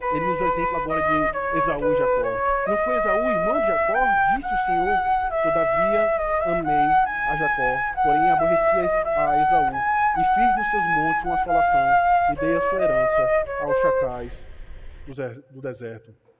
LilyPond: \new Staff \with { instrumentName = "flute" } { \time 4/4 \tempo 4 = 136 b'2 dis''4 cis''4 | b'4 cis''4 dis''2 | e''4 g''4 fis''2 | e''2 dis''8 e''8 fis''4 |
gis''2 fis''4 e''4 | dis''8 e''8 fis''4 gis''4 fis''4 | gis''4. fis''8 f''2 | cis''4 dis''4. cis''8 c''4 | }